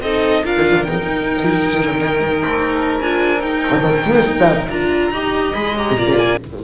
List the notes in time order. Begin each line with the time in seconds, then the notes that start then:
0.00 C4 D#4 A4 D#5
0.44 D4 F4 A#4 F5
0.83 D#4 G5
1.73 D#3
2.58 D#4
3.00 D4 F4 G#5
3.37 D#4 G5
3.83 D#3
4.25 D#4
4.69 D4 F4 A#5
5.10 D#4 G4 D#5
5.53 G#3 G#4 B5
5.77 G4 A#5
5.97 A#3 F4 D5
6.18 G#5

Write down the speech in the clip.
Eso fue, ellos hicieron eco. Cuando tú estás este,